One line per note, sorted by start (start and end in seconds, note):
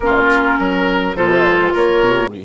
0.00 0.58 A#3
0.00 1.15 C#4
0.00 0.58 F4
0.00 1.15 A#4
0.58 1.16 F#3
0.58 1.16 A#4
1.15 1.73 F3
1.15 2.28 F4
1.15 1.73 A4
1.15 1.72 C5
1.73 2.28 A#3
1.73 2.28 A#4
1.73 2.28 C#5